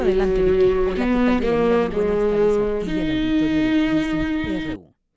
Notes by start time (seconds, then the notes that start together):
0.00 F#3
0.97 B3
1.42 A#3
1.92 G#3
2.87 D#4